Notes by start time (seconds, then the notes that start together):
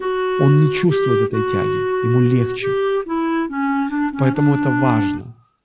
0.00 F#4
0.87 G4
1.30 F#4
2.60 G4
3.05 E4
3.48 C#4
3.89 D4
4.11 C#4
4.33 D4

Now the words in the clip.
он не чувствует этой тяги, ему легче. Поэтому это важно.